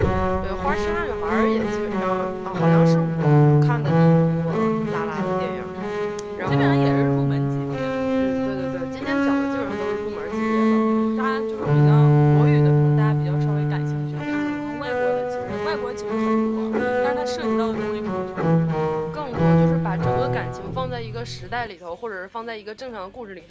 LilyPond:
\new Staff \with { instrumentName = "double bass" } { \time 4/4 \tempo 4 = 93 fis4 gis4 a8 gis8 fis4 | e4 d4 e4 a8 gis8 | fis4 gis4 cis2 | c'2 cis'4 gis4 |
a2 d2~ | d2 d'4 b4 | gis4 a4 b4 a8 gis8 | fis8 e8 dis4 e4 b,4 | }